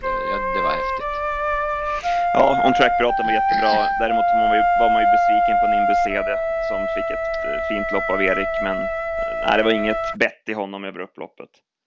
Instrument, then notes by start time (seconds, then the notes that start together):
flute
0.01 C5
0.99 D5
2.02 F5
3.07 G5
4.07 F5
6.08 E5